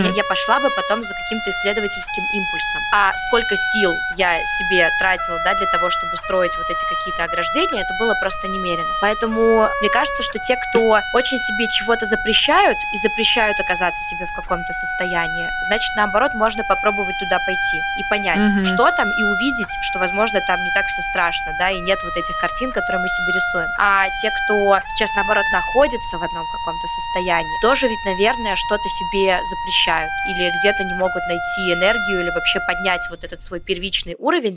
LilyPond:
\new Staff \with { instrumentName = "oboe" } { \time 4/4 \tempo 4 = 58 cis''4 f''4 gis''4 fis''4 | gis''4 e''4 dis''4 e''8 fis''8 | dis''4 cis''4 fis''2 | gis''2 fis''2 |
g''2 f''4 g''4~ | g''4 dis''4 f''4 g''4 | a''4 ais''2.~ | ais''4 g''4 f''2 | }